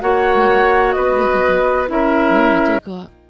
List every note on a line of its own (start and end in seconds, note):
0.00 0.95 A#3
0.00 1.87 F#4
0.00 0.95 C#5
0.00 0.91 F#5
0.91 1.89 B3
0.91 1.89 B4
0.91 1.85 D#5
1.87 2.79 C#4
1.87 2.79 E4
1.87 2.79 A#4
1.87 2.79 E5